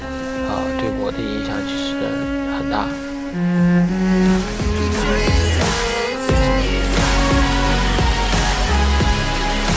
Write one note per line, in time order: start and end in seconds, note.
0.00 1.11 C4
1.11 3.32 C#4
3.32 3.88 F3
3.88 4.40 F#3
4.40 5.52 G#3
5.56 6.10 A#3
6.10 6.65 C4
6.65 7.75 C#4